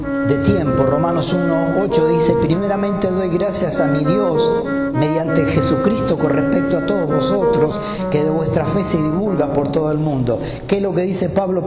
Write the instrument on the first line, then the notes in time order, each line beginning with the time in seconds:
bassoon
0.00 C#4
0.64 C4
1.27 C#4
1.89 A#3
2.48 G#3
3.72 C#4
4.03 C4
4.32 A#3
4.62 C#4
4.92 D#4
5.26 C#4
5.54 C4
6.16 C#4
7.08 C4
7.39 A#3
7.68 G#3
7.96 F#3
8.60 G#3
9.24 C#3